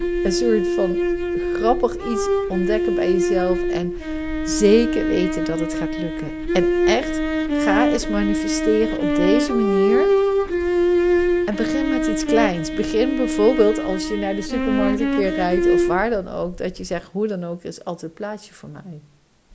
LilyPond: \new Staff \with { instrumentName = "viola" } { \time 4/4 \tempo 4 = 120 f'1 | g'4 f'2. | dis'1~ | dis'4 f'4 dis'4 d'4 |
dis'2 d'4 g'4~ | g'4 f'2 dis'4~ | dis'8 d'8 dis'2.~ | dis'4 c'4 cis'8 dis'8 f'4 | }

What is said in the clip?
een soort van grappig iets ontdekken bij jezelf en zeker weten dat het gaat lukken. En echt Ga eens manifesteren op deze manier. En begin met iets kleins. Begin bijvoorbeeld als je naar de supermarkt een keer rijdt of waar dan ook, dat je zegt: hoe dan ook, er is altijd een plaatsje voor mij.